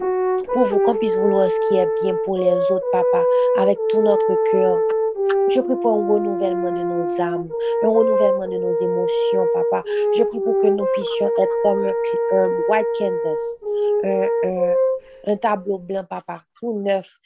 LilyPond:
\new Staff \with { instrumentName = "horn" } { \time 4/4 \tempo 4 = 128 fis'4 b'8 g'8 a'2~ | a'4 cis''4 b'2 | a'2. g'4 | f'1 |
ais'4 c''4 ais'2~ | ais'4 gis'4 g'4 c''8 ais'8~ | ais'1~ | ais'4 gis'4 ais'4 c''4 | }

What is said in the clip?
Pour vous, qu'on puisse vouloir ce qui est bien pour les autres, papa, avec tout notre cœur. Je prie pour un renouvellement de nos âmes, un renouvellement de nos émotions, papa. Je prie pour que nous puissions être comme un, white canvas, un, un, tableau blanc, papa, tout neuf.